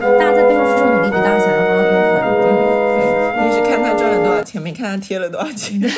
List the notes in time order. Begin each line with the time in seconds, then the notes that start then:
0.00 G#3 B3 B4 F5
0.55 C#4
1.10 F#3 D#4 A#4 F#5
2.22 G#3 B4 F5
3.33 A#3 D4 A#4
3.88 G#4